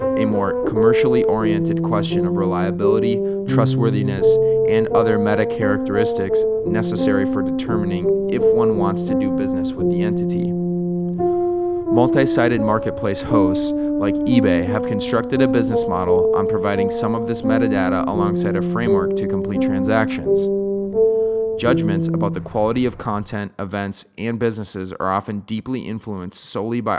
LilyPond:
\new Staff \with { instrumentName = "tuba" } { \time 4/4 \tempo 4 = 86 c'8 b8 a4 e4 f4 | g4 c4 a4 ais4 | c'8 ais8 a8 f8 c'4 f8 g8 | a8 f8 c'4 f2 |
f'4 e'4 cis'4 d'4~ | d'8 c'8 b4 c'8 ais8 a4 | ais4 c'4 f4 g4 | c'4 g4 a4 e4 | }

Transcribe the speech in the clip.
a more commercially oriented question of reliability, trustworthiness, and other meta characteristics necessary for determining if one wants to do business with the entity. Multi sided marketplace hosts like eBay have constructed a business model on providing some of this metadata alongside a framework to complete transactions. Judgments about the quality of content, events, and businesses are often deeply influenced solely by